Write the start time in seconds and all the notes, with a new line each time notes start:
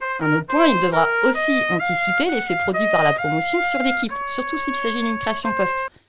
0.00 C5
0.21 A#4
0.48 C5
0.92 A#4
1.34 D#5
1.79 F5
2.27 F#5
2.48 F5
2.73 D#5
3.18 F5
4.09 C#5
5.43 C5